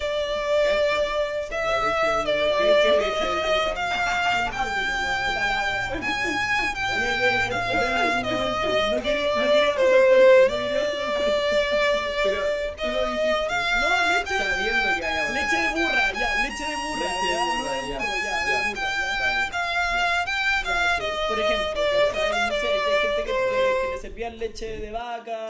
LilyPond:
\new Staff \with { instrumentName = "violin" } { \time 4/4 \tempo 4 = 80 d''2 e''4 d''4 | dis''4 f''4 g''2 | gis''4 g''4 f''4 dis''4 | d''4 c''4 d''2~ |
d''4 dis''4 f''4 g''4 | gis''4 g''8 gis''8 ais''2 | gis''4 g''4 f''4 g''8 f''8 | dis''4 d''8 dis''16 f''16 d''4 c''4 | }